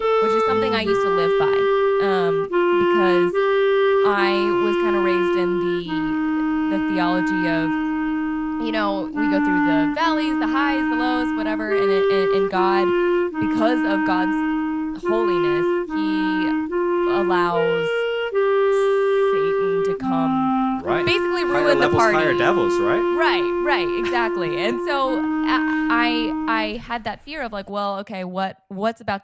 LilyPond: \new Staff \with { instrumentName = "clarinet" } { \time 4/4 \tempo 4 = 72 a'4 g'2 f'4 | g'4 f'2 dis'4~ | dis'2. d'4 | dis'2 g'4 f'4 |
dis'2 f'4 dis'4 | f'4 ais'4 g'2 | c'4 f'2.~ | f'2 dis'2 | }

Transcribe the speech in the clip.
Which is something I used to live by, um, because I was kind of raised in the the theology of, you know, we go through the valleys, the highs, the lows, whatever, and and, and God, because of God's holiness, He allows Satan to come Right. Basically higher ruin the levels, party. higher devils, right? Right, right, exactly. and so I, I I had that fear of like, well, okay, what what's about